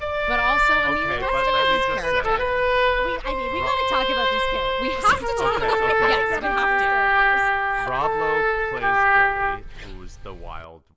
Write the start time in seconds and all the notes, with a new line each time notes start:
0.00 D5
1.21 C5
2.02 B4
2.24 A4
2.39 B4
3.24 C5
5.21 A#4
5.60 A4
6.41 G4
8.00 A4
8.81 G4